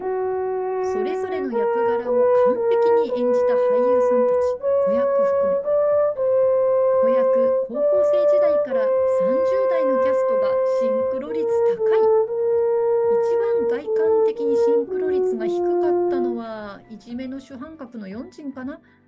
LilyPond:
\new Staff \with { instrumentName = "horn" } { \time 4/4 \tempo 4 = 117 fis'2. ais'4 | b'4 ais'4 b'2~ | b'4 cis''2 d''4 | c''2. d''4~ |
d''4 c''2.~ | c''2 ais'4 a'4 | ais'2. a'4 | ais'4 fis'4 f'2 | }